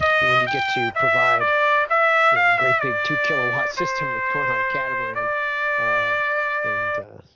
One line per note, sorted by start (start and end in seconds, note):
0.00 0.46 D#5
0.46 0.93 G5
0.94 1.39 E5
1.39 1.86 D5
1.89 2.36 E5
2.36 2.58 F5
2.58 2.80 E5
2.80 3.73 D5
3.76 5.15 C5
5.15 7.02 D5